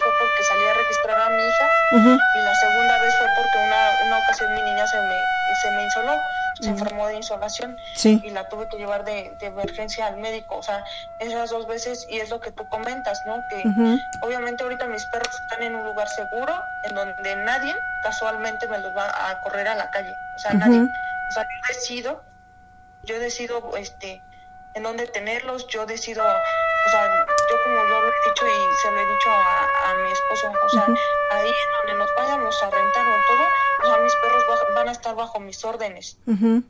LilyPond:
\new Staff \with { instrumentName = "trumpet" } { \time 4/4 \tempo 4 = 55 d''4 e''4 fis''4 g''4 | fis''2 e''2~ | e''2.~ e''8 fis''8~ | fis''1~ |
fis''1~ | fis''1 | e''4 d''4 cis''2 | d''2 cis''4 d''4 | }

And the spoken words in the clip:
fue porque salí a registrar a mi hija y la segunda vez fue porque una, una ocasión mi niña se me, se me insoló, se enfermó de insolación y la tuve que llevar de, emergencia al médico. O sea, esas dos veces y es lo que tú comentas, ¿no? Que obviamente ahorita mis perros están en un lugar seguro en donde nadie casualmente me los va a correr a la calle. O sea, nadie. O sea, yo decido yo decido este en dónde tenerlos, yo decido, o sea, yo como yo lo he dicho y se lo he dicho a, mi esposo, o sea, ahí en donde nos vayamos a rentar o todo, o sea, mis perros van a estar bajo mis órdenes.